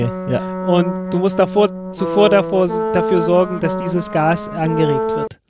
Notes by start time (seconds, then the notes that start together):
0.00 F#3
1.96 E3
2.67 A3
3.30 G#3
3.61 F#3
3.94 G#3
4.62 A3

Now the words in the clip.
Okay, ja. Und du musst davor zuvor davor dafür sorgen, dass dieses Gas angeregt wird.